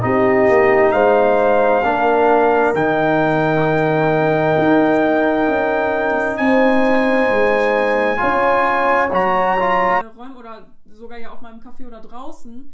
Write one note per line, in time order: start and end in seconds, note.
0.00 0.49 C4
0.00 1.82 D#4
0.00 0.93 G4
0.00 0.91 D#5
0.49 0.92 A#3
0.91 1.83 G#3
0.91 1.84 C5
0.91 2.73 F5
1.84 2.74 A#3
1.84 2.75 D4
1.84 6.41 A#4
2.74 4.56 D#3
2.74 8.17 D#4
2.74 6.36 G5
4.58 5.47 D#4
5.47 6.38 C#4
6.36 7.29 C4
6.36 8.20 C5
6.36 9.09 G#5
7.30 8.21 G#3
8.17 9.12 C#4
8.17 9.08 F4
8.17 10.01 C#5
9.12 10.01 F#3
9.12 9.58 F#4
9.12 10.01 A#5
9.59 10.01 F4